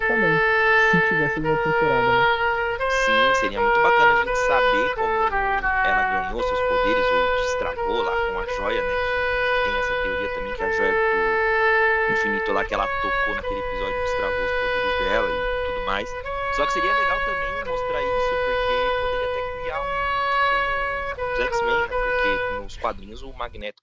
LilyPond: \new Staff \with { instrumentName = "oboe" } { \time 4/4 \tempo 4 = 85 a'2 ais'2 | c''4 ais'4 b'4 a'8 g'8 | fis'4 b'2 ais'4 | b'2. a'4~ |
a'2 cis''4 b'4~ | b'2. cis''4~ | cis''4 b'2. | cis''2 b'8 ais'8 b'4 | }